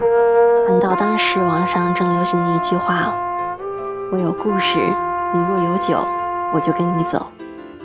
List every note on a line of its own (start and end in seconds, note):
0.00 0.89 A#3
0.91 3.58 F4
3.58 4.48 G4
4.48 7.16 F4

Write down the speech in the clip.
谈到当时网上正流行的一句话：“我有故事，你若有酒，我就跟你走。”